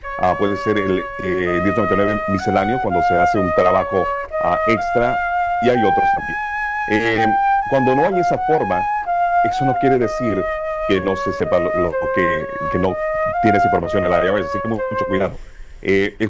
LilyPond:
\new Staff \with { instrumentName = "flute" } { \time 4/4 \tempo 4 = 126 cis''2. dis''4~ | dis''4 fis''4 f''4 dis''4 | cis''4 dis''4 f''2 | g''4 gis''2 g''4 |
gis''4 f''8 fis''8 gis''4 f''4 | fis''8 f''8 dis''2 cis''4 | dis''4 c''4 cis''4 dis''4 | f''4 dis''4 cis''4 c''4 | }